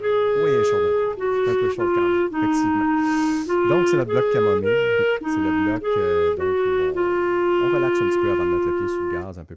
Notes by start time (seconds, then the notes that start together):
0.00 G#4
1.16 F#4
1.76 F4
2.30 D#4
3.45 F4
4.05 G#4
4.61 A#4
5.20 D#4
5.81 G#4
6.36 F#4
6.93 F4